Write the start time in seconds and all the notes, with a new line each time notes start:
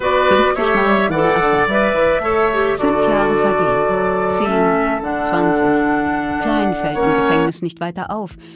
0.00 B3 F#4 B4 D5
0.54 A3 G4 C#5 E5
0.84 G3
1.10 E3 A4 D5 F#5
1.40 D3
1.66 G3 B4 E5
1.93 E3
2.19 A3 A4 C#5
2.53 G4
2.78 D3 F#4 A4 D5
3.87 F#3
4.44 A3 C#4 E5
5.01 D3 D4 F#5
6.37 D4
6.93 A#3 C#4 C#5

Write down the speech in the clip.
50 Mal ohne Erfolg. Fünf Jahre vergehen. Zehn, zwanzig. Klein fällt im Gefängnis nicht weiter auf,